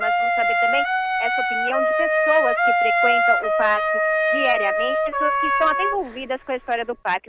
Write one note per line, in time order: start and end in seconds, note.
0.00 0.85 F5
0.85 1.70 F#5
1.71 2.56 D#5
2.56 3.42 F5
3.42 5.12 D#5
5.12 5.97 C#5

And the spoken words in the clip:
Mas vamos saber também essa opinião de pessoas que frequentam o parque diariamente, pessoas que estão até envolvidas com a história do parque.